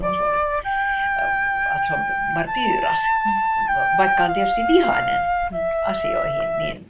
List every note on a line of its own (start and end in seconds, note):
0.01 0.62 D5
0.63 2.45 G5
2.45 3.67 A5
3.67 4.27 G5
4.27 5.50 F5
5.51 6.73 E5